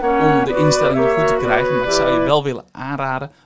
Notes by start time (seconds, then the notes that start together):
0.00 A#3 C#4 C#5 F#5
0.47 B3 F#4 B4 D5
0.93 A#3 G4 C#5 E5
1.16 F#4
1.38 B3 B4 D5
1.60 C#5
1.83 E3 G4 D5
2.08 E4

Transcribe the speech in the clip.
om de instellingen goed te krijgen. Maar ik zou je wel willen aanraden